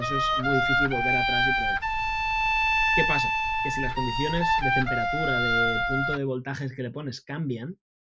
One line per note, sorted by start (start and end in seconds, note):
0.00 0.43 D#5
0.43 0.88 F5
0.90 1.80 G5
1.81 3.95 A5
3.95 4.40 A#5
4.40 4.61 A5
4.61 4.84 G5
4.85 6.17 F5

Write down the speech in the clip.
eso es muy difícil volver atrás y predecir. ¿Qué pasa? Que si las condiciones de temperatura, de punto de voltajes que le pones cambian,